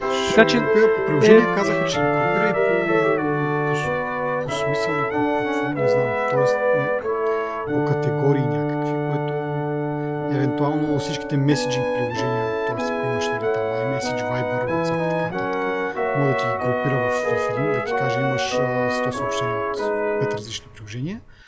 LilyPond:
<<
  \new Staff \with { instrumentName = "trumpet" } { \time 4/4 \tempo 4 = 94 c''2 d''8 e''8 f''4 | e''4 d''2 e''4 | fis''4 e''4 d''4 cis''4 | fis''1~ |
fis''2 gis''4 a''4 | gis''4 fis''2 gis''4 | fis''4 e''4 dis''4. e''8 | fis''4 dis''4 cis''4 b'4 | }
  \new Staff \with { instrumentName = "horn" } { \time 4/4 g'4 a'4. cis''8 d''4~ | d''8 cis''8 a'4 b'4 a'4~ | a'4 b'2 a'4~ | a'1~ |
a'2 b'4 a'4 | gis'4 cis''4 b'2 | ais'4 cis''4 b'2 | cis''4 b'4 gis'2 | }
  \new Staff \with { instrumentName = "trombone" } { \time 4/4 e'2 f'8 g'8 a'4 | ais'8 a'16 g'16 fis'2 e'4 | d'8 cis'8 b2 e'4 | d'1~ |
d'2. e'4~ | e'2 dis'4 e'8 dis'8 | cis'4 fis'2 gis'4 | fis'2 e'4 dis'4 | }
  \new Staff \with { instrumentName = "tuba" } { \time 4/4 c'8 b8 a8 g8 f8 e8 d8 f8 | g8 a8 d4 b4 cis'4 | d'4 gis2 a4 | d1 |
d'4 cis'4 b4 cis'4 | b4 a4 b4 e4 | fis4 ais4 b4 ais8 gis8 | ais4 b4 cis'4 gis4 | }
>>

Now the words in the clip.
Ще така, ги че... групира по приложение, е... казаха, че ги групира и по, по, по, по смисъл или по, по какво, не знам. Тоест, не, по категории някакви, което евентуално всичките меседжинг приложения, т.е. ако имаш нали, там iMessage, Viber, WhatsApp и така нататък, може да ти ги групира в, в един, да ти каже имаш 100 съобщения от 5 различни приложения,